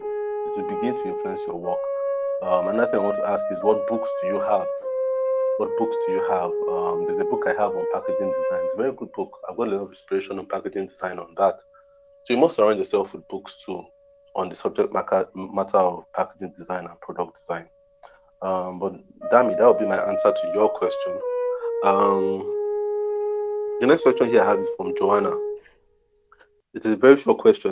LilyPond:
\new Staff \with { instrumentName = "horn" } { \time 4/4 \tempo 4 = 75 gis'2 cis''4 dis''4~ | dis''8 cis''4. c''4 ais'4 | gis'4. ais'8 c''4 cis''4~ | cis''1~ |
cis''1~ | cis''1 | dis''2 cis''8 b'8 ais'4 | gis'2 ais'4 gis'4 | }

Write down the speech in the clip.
It will begin to influence your work. Um, another thing I want to ask is what books do you have? What books do you have? Um, there's a book I have on packaging design. It's a very good book. I've got a lot of inspiration on packaging design on that. So you must surround yourself with books too on the subject matter, of packaging design and product design. Um, but Dami, that would be my answer to your question. Um, the next question here I have is from Joanna. It is a very short question.